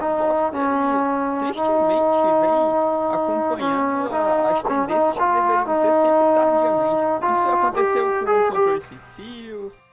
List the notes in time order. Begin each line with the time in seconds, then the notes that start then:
0.00 D#4
0.52 C#4
1.55 D#4
3.58 C#4
4.11 D#4
4.68 C#4
4.88 D#4
5.19 F4
5.66 D#4
7.21 F4
7.75 G4
8.26 G#4
8.54 G4